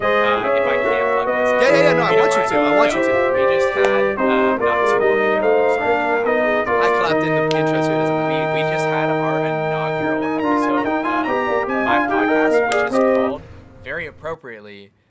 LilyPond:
<<
  \new Staff \with { instrumentName = "trumpet" } { \time 4/4 \tempo 4 = 144 dis''4 e''2 dis''4 | e''2 f''4 e''4 | d''2 c''4 d''4 | dis''4 f''2 dis''4 |
d''4 dis''4 g''2~ | g''1~ | g''8 gis''8 ais''8 gis''16 ais''16 g''8 gis''8 ais''4 | gis''4 g''4 f''4 dis''4 | }
  \new Staff \with { instrumentName = "horn" } { \time 4/4 c''4 cis''2 b'4~ | b'4 cis''4 d''4 c''4~ | c''4 b'4 g'4 ais'4~ | ais'4 c''4 ais'4. gis'8 |
ais'1~ | ais'1~ | ais'2. dis''8 d''8 | dis''8 f''4 dis''4 d''8 c''4 | }
  \new Staff \with { instrumentName = "trombone" } { \time 4/4 gis'2 fis'2 | gis'4 a'2 g'4~ | g'2 dis'4 f'4 | dis'2 d'4 dis'4 |
f'4 dis'2.~ | dis'1~ | dis'4 f'4 dis'8 f'8 g'4~ | g'8 f'8 g'16 gis'16 ais'4 gis'8 g'4 | }
  \new Staff \with { instrumentName = "tuba" } { \time 4/4 gis4 cis'8 b8 ais4 b4 | e4 a4 d'4 e'8 f'8 | g'4 g4 c'4 ais8 gis8 | g4 a4 ais4 b4 |
ais4 dis2.~ | dis1 | dis'4 d'4 dis'4 b8 ais8 | c'8 d'8 dis'4 ais4 c'4 | }
>>